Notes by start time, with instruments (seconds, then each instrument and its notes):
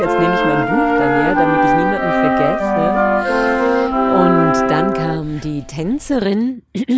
0.00 bassoon A3, clarinet F4, oboe C5, flute F5
0.35 clarinet D#4
0.66 bassoon A#3, clarinet D4, oboe A#4
0.99 oboe G#4
1.32 bassoon B3, oboe G4, flute G5
1.94 bassoon C4, clarinet C4, flute D#5
2.58 bassoon G3, clarinet B3, flute D5
2.93 oboe F4
3.24 bassoon A3, clarinet C4, flute C5
3.57 bassoon A#3
3.89 bassoon C4, oboe E4, flute G4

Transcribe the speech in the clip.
Jetzt nehme ich mein Buch daher, damit ich niemanden vergesse. Und dann kam die Tänzerin